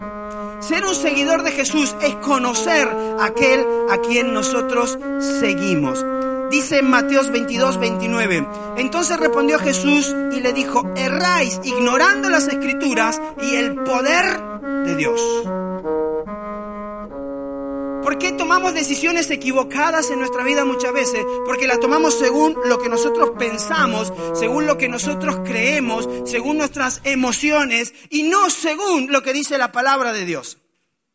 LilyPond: \new Staff \with { instrumentName = "bassoon" } { \time 4/4 \tempo 4 = 72 gis4 cis4 gis4 a4 | ais4 c'4 cis'4 c'4 | cis'4 fis4 gis4 ais8 fis8 | cis'8 cis8 fis4 b8 cis'4 dis'8 |
cis'8 c'8 gis8 cis'8 ais8 fis8 dis8 gis8~ | gis8 cis2.~ cis8 | b2 ais4 b8 ais8 | gis8 fis8 e4 fis4 b,4 | }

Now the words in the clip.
Ser un seguidor de Jesús es conocer a aquel a quien nosotros seguimos. Dice en Mateos 22, 29. Entonces respondió Jesús y le dijo, erráis ignorando las escrituras y el poder de Dios. ¿Por qué tomamos decisiones equivocadas en nuestra vida muchas veces? Porque las tomamos según lo que nosotros pensamos, según lo que nosotros creemos, según nuestras emociones y no según lo que dice la palabra de Dios.